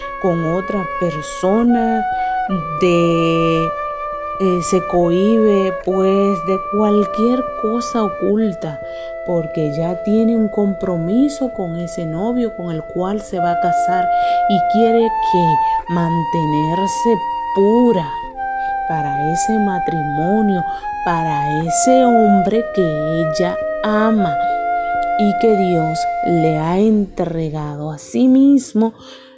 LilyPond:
\new Staff \with { instrumentName = "flute" } { \time 4/4 \tempo 4 = 72 cis''2 fis''4 d''4~ | d''2 cis''4 d''4~ | d''2 e''2~ | e''1 |
f''2 a''4 ais''4~ | ais''2 g''2~ | g''4 gis''4 f''4 dis''4~ | dis''4 f''2. | }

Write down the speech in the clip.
con otra persona, de eh, se cohibe pues de cualquier cosa oculta, porque ya tiene un compromiso con ese novio con el cual se va a casar y quiere que mantenerse pura para ese matrimonio, para ese hombre que ella ama y que Dios le ha entregado a sí mismo,